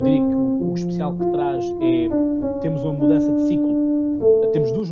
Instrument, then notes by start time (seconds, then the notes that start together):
tuba
0.00 C4
0.59 F3
1.19 F4
1.79 E4
2.10 D4
2.41 C#4
2.98 D4
4.20 A3